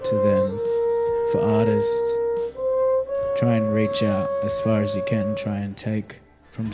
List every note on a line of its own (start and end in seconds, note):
0.00 0.49 C5
0.49 2.54 A#4
2.55 3.06 C5
3.06 5.62 C#5